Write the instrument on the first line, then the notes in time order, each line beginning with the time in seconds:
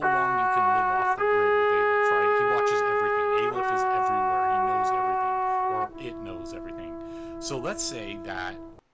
trombone
0.02 F#4
1.18 G#4
3.54 F#4
5.88 E4